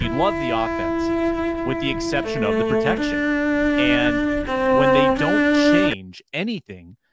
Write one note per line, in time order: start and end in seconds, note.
0.02 2.24 E4
2.24 2.97 A3
2.97 4.45 D4
4.47 5.16 C4
5.16 5.91 D4